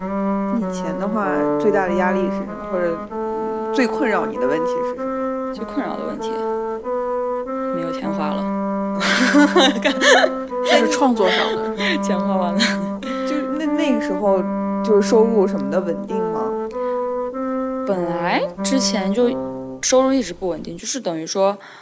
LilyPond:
\new Staff \with { instrumentName = "bassoon" } { \time 4/4 \tempo 4 = 97 g4 fis4 d4 g4 | gis4 a2 b4 | c'4 gis4 a4 b4 | c'4 g2. |
c'4 b4 a4 g4~ | g4 c'4 d'4 g4~ | g2 a4 b4 | c'4 f4 g4 c4 | }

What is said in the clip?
你以前的话最大的压力是什么？或者？嗯，最困扰你的问题是什么？最困扰的问题，没有钱花了，就是创作上的， 钱花完了。就那那个时候，就是收入什么的稳定吗？本来之前就收入一直不稳定，就是等于说